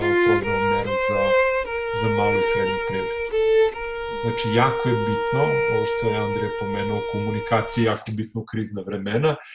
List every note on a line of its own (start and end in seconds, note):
0.00 0.42 F4
0.43 0.84 A#4
0.85 1.64 C5
1.64 3.30 A#4
3.31 3.72 A4
3.73 7.85 A#4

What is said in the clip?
programom mera za, za malu i srednju privredu. Znači, jako je bitno, ovo što je Andrija pomenuo, komunikacija jako bitno u krizna vremena,